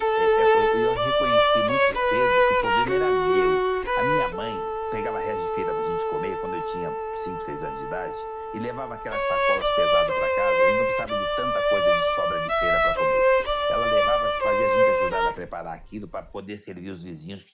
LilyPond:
\new Staff \with { instrumentName = "violin" } { \time 4/4 \tempo 4 = 125 a'2 d''4. cis''8 | b'4. ais'8 fis'2 | b'4 a'2.~ | a'1~ |
a'2. cis''4 | d''4 c''2 d''4~ | d''2 e''4 c''4 | d''2 c''4. ais'8 | }